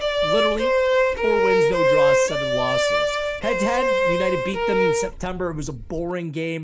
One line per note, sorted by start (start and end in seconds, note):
0.00 0.57 D5
0.58 1.15 C5
1.16 1.72 A#4
1.72 2.28 C5
2.28 3.41 D5
3.41 4.53 C5
4.53 5.09 A#4